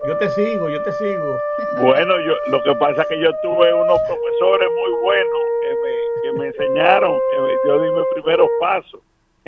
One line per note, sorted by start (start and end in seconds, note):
0.00 3.29 D5
3.29 4.11 D#5
4.11 6.57 A#4
6.57 8.21 C5
8.23 8.65 A#4